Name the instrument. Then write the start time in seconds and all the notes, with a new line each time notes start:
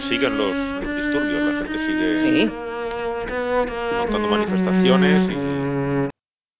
cello
0.00 C#4
0.84 D4
1.66 D#4
2.47 A#3
3.29 B3
3.67 A#3
4.07 G#3
4.47 F#3
5.31 C#3